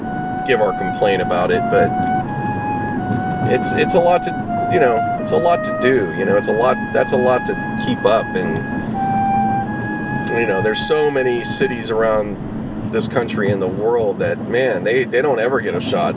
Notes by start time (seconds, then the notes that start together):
0.00 F#5
1.50 F5
1.85 F#5
2.25 G#5
2.96 F#5
4.45 F5
5.17 D#5
5.93 G#5
8.92 G5
9.64 G#5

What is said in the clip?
give our complaint about it, but it's it's a lot to you know it's a lot to do. You know, it's a lot that's a lot to keep up, and you know, there's so many cities around this country and the world that man they they don't ever get a shot.